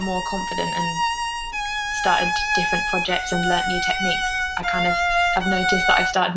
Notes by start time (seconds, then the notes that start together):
0.00 A#5
1.52 G#5
3.08 F#5
4.62 F5
5.40 F#5